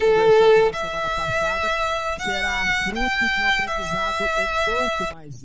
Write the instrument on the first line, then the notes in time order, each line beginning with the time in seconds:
violin
0.00 A4
0.73 E5
2.19 F#5
2.95 G5
3.67 E5